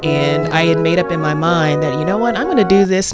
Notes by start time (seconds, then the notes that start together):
0.00 E3 B3 G#4 E5
0.48 G#3 E4 B4
0.94 A#3 C#4 F#4 C#5
1.45 B3 D#5
2.15 E5
2.38 A#3 C#4 F#5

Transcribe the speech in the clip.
And I Mm. had made up in my mind that, you know what, I'm going to do this